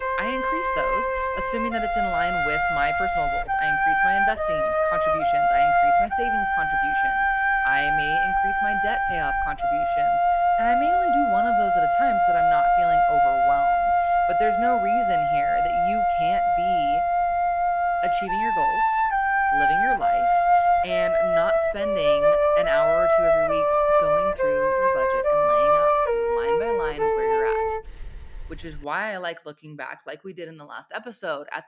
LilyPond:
\new Staff \with { instrumentName = "flute" } { \time 4/4 \tempo 4 = 69 c''2 f''2 | g''4 dis''4 f''4 g''4~ | g''2. f''4~ | f''1~ |
f''1~ | f''4 a''4 g''4 f''4 | e''4 d''4 e''4 d''4 | c''4 d''4 ais'4 a'4 | }